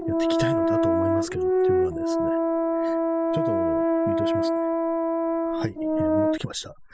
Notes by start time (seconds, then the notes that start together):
0.00 E4
1.28 F#4
1.90 E4
5.75 D#4